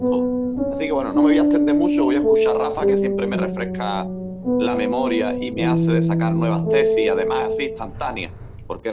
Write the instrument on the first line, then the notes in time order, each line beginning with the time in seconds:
tuba
0.00 B3
0.57 C#4
1.12 D4
2.22 A3
2.80 G3
3.33 F#3
4.44 B3
5.58 E3
6.64 A3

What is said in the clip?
todo. Así que bueno, no me voy a extender mucho, voy a escuchar a Rafa, que siempre me refresca la memoria y me hace de sacar nuevas tesis, además así instantáneas, porque